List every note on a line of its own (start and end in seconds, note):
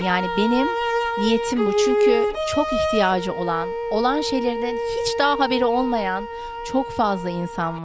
0.00 1.56 A#4
1.56 2.34 G#4
2.34 3.12 D#5
3.12 7.79 A#4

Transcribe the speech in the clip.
Yani benim niyetim bu. Çünkü çok ihtiyacı olan, olan şeylerden hiç daha haberi olmayan çok fazla insan